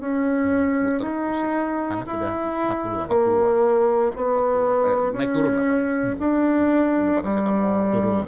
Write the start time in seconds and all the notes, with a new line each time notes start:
0.00 C#4
1.01 D#4
2.06 E4
3.08 A#3
4.15 B3
5.12 C#4
6.19 D4
7.23 G3